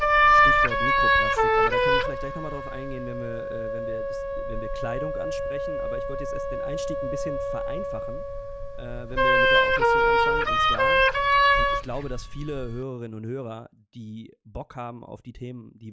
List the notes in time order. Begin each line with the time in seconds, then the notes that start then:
0.00 D5
0.69 C#5
1.36 A4
1.70 B4
2.04 C#5
9.16 C5
9.80 A#4
10.45 D#5
10.77 C5
11.13 C#5